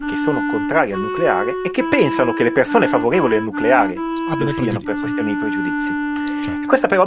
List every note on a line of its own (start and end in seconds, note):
0.00 0.87 D4
0.90 1.75 F#4
1.75 2.62 E4
2.63 3.07 D4
3.09 3.49 E4
3.49 3.93 D4
3.93 4.81 E4
4.83 7.00 D4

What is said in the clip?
che sono contrarie al nucleare e che pensano che le persone favorevoli al nucleare Abbiano lo siano per questioni di pregiudizi. Certo. Questa però